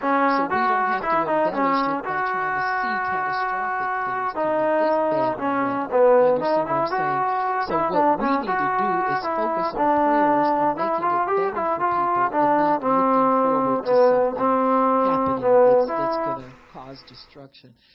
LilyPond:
\new Staff \with { instrumentName = "trombone" } { \time 4/4 \tempo 4 = 117 cis'4 fis'4 e'8 dis'8 cis'4 | fis'1~ | fis'8 dis'2 cis'4 b8~ | b8 dis'8 e'8 fis'4. e'8 d'8 |
cis'8 fis'4. e'4 d'4~ | d'4 e'8 f'8 g'8 e'8 f'4 | d'4 c'2 b4 | c'2 b4 e'4 | }